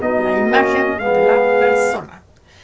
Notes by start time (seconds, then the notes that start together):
0.00 B3 D#4 F#4 D#5
0.49 A#3 C#4
0.97 G#3 B3 G#4 F5